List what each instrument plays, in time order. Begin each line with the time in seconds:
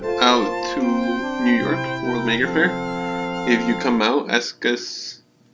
0.00 tuba A3, saxophone F4 C5, violin A5
0.41 tuba A#3
0.80 tuba C4, violin G5
1.19 saxophone D4
1.60 tuba C3, saxophone E4
2.01 saxophone A#4
2.37 tuba F3, saxophone C4 A4, violin F5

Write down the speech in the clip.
out to New York World Maker Faire. If you come out, ask us